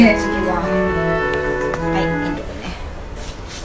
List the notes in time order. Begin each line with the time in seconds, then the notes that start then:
0.00 G#3 E4 G#4 B4
0.32 C#5
0.59 F#3 F#4 A4 D5
0.91 E3 E5
1.19 D3 B4
1.77 E3 E4 G#4
2.08 D4